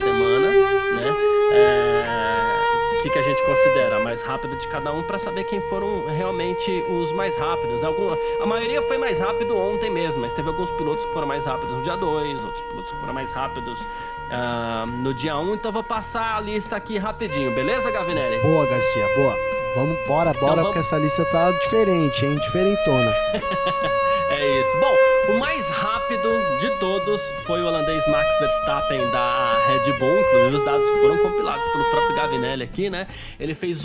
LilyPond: \new Staff \with { instrumentName = "violin" } { \time 4/4 \tempo 4 = 59 g'4 gis'4 ais'4 c''4 | ais'1~ | ais'1~ | ais'1~ |
ais'4 c''2. | cis''2 dis''4 cis''4 | c''4 cis''2 dis''4~ | dis''8 cis''4 c''8 gis'4 ais'4 | }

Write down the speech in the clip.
semana, né, é, que, que a gente considera considera a mais rápida de cada um para saber quem foram realmente os mais rápidos. Algum, a maioria foi mais rápido ontem mesmo, mas teve alguns pilotos que foram mais rápidos no dia 2, outros pilotos que foram mais rápidos uh, no dia 1. Um, então vou passar a lista aqui rapidinho, beleza, Gavinelli? Boa, Garcia, boa. Vamos, bora, bora, então, vamos... porque essa lista tá diferente, hein? Diferentona. é isso. Bom, o mais rápido de todos foi o holandês Max Verstappen da Red Bull, inclusive os dados que foram compilados pelo próprio Gavinelli aqui, né? Ele fez